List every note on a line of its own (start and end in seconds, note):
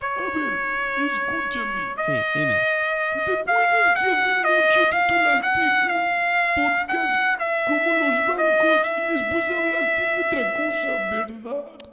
0.01 1.96 C#5
1.96 3.44 D#5
3.46 3.95 F5
3.95 4.44 F#5
4.44 4.92 D#5
4.92 5.41 F5
5.42 5.88 F#5
5.88 6.86 F5
6.87 7.37 F#5
7.39 8.37 E5
8.37 8.83 D#5
8.83 11.29 E5